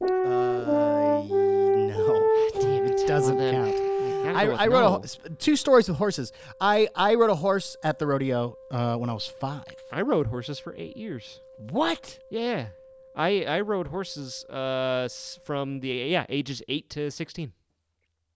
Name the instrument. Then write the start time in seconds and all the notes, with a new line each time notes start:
horn
0.01 F#4
0.65 D4
1.29 G4
1.94 A4
2.54 G4
4.45 C5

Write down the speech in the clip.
Uh, no. Damn It doesn't Well, count. gotta I, go I wrote a no. ho- sp- two stories with horses. I, I rode a horse at the rodeo uh, when I was five. I rode horses for eight years. What? Yeah, I I rode horses uh s- from the yeah ages eight to sixteen